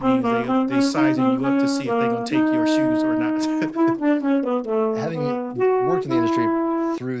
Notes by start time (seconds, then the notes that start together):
0.01 C4
0.22 A#3
0.47 C4
0.68 C#4
0.95 D#4
1.16 C4
1.40 C#4
1.85 A#3
2.31 D#4
3.73 E4
3.98 D4
4.20 C#4
4.43 B3
4.65 A3
5.13 B3
5.56 F#4
6.05 E4